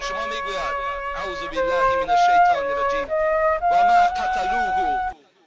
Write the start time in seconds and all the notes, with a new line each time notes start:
0.00 C#5
1.54 C5
2.06 F5
2.54 C#5
3.08 D#5
3.60 F5
4.08 F#5